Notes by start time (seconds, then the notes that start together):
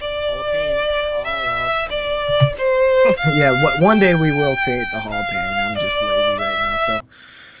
0.00 D5
1.24 E5
1.89 D5
2.58 C5
3.17 F5
3.80 G5
5.11 F5
5.75 D5
6.38 E5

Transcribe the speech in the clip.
Hall of Pain. Hall of Pain. yeah, wh- one day we will create the Hall of Pain. I'm just lazy right now, so.